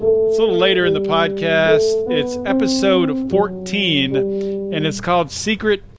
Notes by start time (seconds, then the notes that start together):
0.00 A3
0.81 G3
1.66 A3
2.06 B3
2.47 C4
3.31 F#3
4.10 G3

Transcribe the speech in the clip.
it's a little later in the podcast. It's episode fourteen, and it's called "Secret